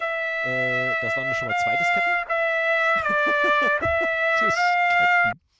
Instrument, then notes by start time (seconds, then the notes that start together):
trumpet
0.00 E5
1.48 F5
2.29 E5
3.03 D5
3.81 E5
4.56 F5